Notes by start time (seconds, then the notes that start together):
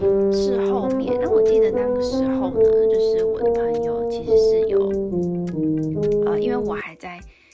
0.00 G3
0.81 C4
1.07 B3
1.28 A3
1.72 B3
2.11 C4
2.54 A3
3.39 A#3
4.27 A3
4.69 G3
5.11 F3
5.52 D#3
5.95 G#3